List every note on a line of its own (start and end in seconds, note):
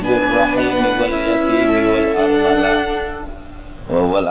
0.00 1.09 B3
0.00 1.07 D4
0.00 1.65 B4
0.00 0.56 G#5
0.56 1.10 F#5
1.09 2.16 C#4
1.09 2.16 E4
1.09 2.17 E5
1.65 3.26 A4
2.16 3.23 D4
2.16 3.24 F#5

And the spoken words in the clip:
birrahimi wal yatimi wal armalah wa huwal